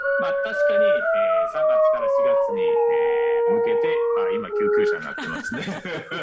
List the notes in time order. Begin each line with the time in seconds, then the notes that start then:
0.00 C#5
0.52 D5
1.01 E5
1.53 D#5
1.99 C#5
2.48 A#4
4.49 G#4